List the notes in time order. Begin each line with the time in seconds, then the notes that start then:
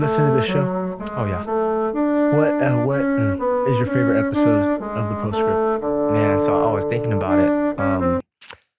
0.00 A3
0.46 F#3
0.99 G#3
1.45 A3
1.92 D4
2.89 C#4
3.38 B3
3.85 C#4
4.32 D4
4.79 G#3
5.31 A3
5.80 D3
7.26 D4
7.77 C#4
7.99 C4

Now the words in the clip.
listen to this show? Oh yeah, What uh, what is your favorite episode of the postscript? man. So I was thinking about it. Um,